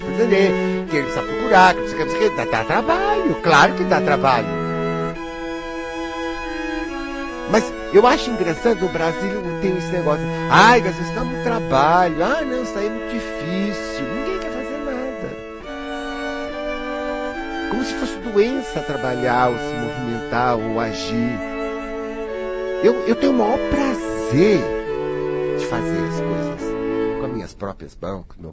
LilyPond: <<
  \new Staff \with { instrumentName = "violin" } { \time 4/4 \tempo 4 = 70 cis''4 e''4 b'4 cis''4 | dis''4 e''4 gis''2~ | gis''4 fis''2 gis''4~ | gis''2 e''2~ |
e''2~ e''16 fis''4 g''8.~ | g''4~ g''16 fis''2~ fis''8. | e''2 cis''4 d''4 | cis''4 b'2 a'4 | }
  \new Staff \with { instrumentName = "violin" } { \time 4/4 a'4 b'8 a'8 b'4 a'4~ | a'4 gis'4 b'2 | cis''2 b'2~ | b'2 cis''2~ |
cis''2~ cis''16 d''4.~ d''16~ | d''16 a'2.~ a'8.~ | a'2. b'4 | a'2 gis'4 e'4 | }
  \new Staff \with { instrumentName = "viola" } { \time 4/4 fis'4 e'2. | fis'4 b4 e'2~ | e'2 dis'4 e'4~ | e'1~ |
e'2~ e'16 cis'4 d'8.~ | d'16 e'4 d'2~ d'8. | cis'2 fis'4 e'4~ | e'4 fis'4 e'8 d'8 cis'4 | }
  \new Staff \with { instrumentName = "cello" } { \time 4/4 fis4 gis2 a4 | fis4 e4 e'4. dis'8 | cis'8 b8 a4 b4 e4~ | e2 a2~ |
a2~ a16 ais4 b8.~ | b16 cis'4 d'4 d4.~ d16 | a2. gis4 | a4 d4 e4 a,4 | }
>>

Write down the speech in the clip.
que aprender, que ele precisa procurar, que precisa, que dá, dá trabalho, claro que dá trabalho. Mas eu acho engraçado, no Brasil tem esse negócio. Ai, às vezes dá muito trabalho. Ah, não, isso aí é muito difícil. Ninguém quer fazer nada. Como se fosse doença trabalhar, ou se movimentar, ou agir. Eu, eu tenho o maior prazer de fazer as coisas com as minhas próprias mãos, com o meu